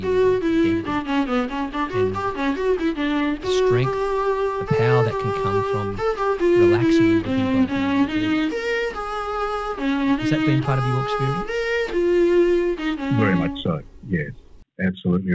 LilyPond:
\new Staff \with { instrumentName = "viola" } { \time 4/4 \tempo 4 = 141 fis'4 e'4 d'8 cis'8 b8 cis'8 | d'8 fis'8 g'8 cis'8 fis'8 e'8 d'4 | fis'4 g'2 a'4 | g'2 a'8 g'8 f'4 |
e'4 c'4 cis'4 dis'4 | ais'4 gis'2 cis'4 | dis'4 gis'2 ais'4 | f'2 dis'8 cis'4. | }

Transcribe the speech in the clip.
your identity, and the strength, the power that can come from relaxing into who God has made you to be. Has that been part of your experience? Very much so, yes. Absolutely